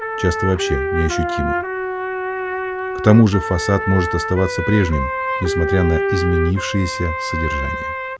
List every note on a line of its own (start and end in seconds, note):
0.00 0.55 A4
0.58 1.09 G4
1.09 1.63 F4
1.63 3.26 F#4
3.32 4.35 A4
4.35 4.90 B4
4.91 5.44 C5
5.44 6.53 G4
6.56 8.17 C5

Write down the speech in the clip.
часто вообще неощутимым. К тому же фасад может оставаться прежним, несмотря на изменившееся содержание.